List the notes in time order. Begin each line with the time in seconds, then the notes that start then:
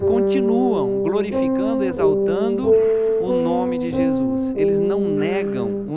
0.00 G3
1.31 C4
1.97 G3
2.63 A3
3.26 B3
3.92 C4
4.55 G3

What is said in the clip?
continuam glorificando, exaltando o nome de Jesus. Eles não negam o